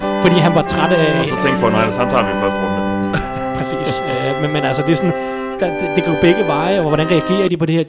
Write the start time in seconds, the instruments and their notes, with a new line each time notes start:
0.00 cello G3, horn D4, saxophone G4, oboe B4
0.64 cello F#3, horn E4, oboe C5
0.97 cello E3
1.26 cello F#3, horn D4, saxophone A4, oboe D5
1.59 oboe C5
1.90 cello G3, saxophone G4, oboe B4
2.57 cello G2
3.17 cello C3, horn C4, oboe E5
4.94 cello C4
5.58 cello B3, horn D4, oboe G5
6.87 cello C4, horn D#4, oboe D#5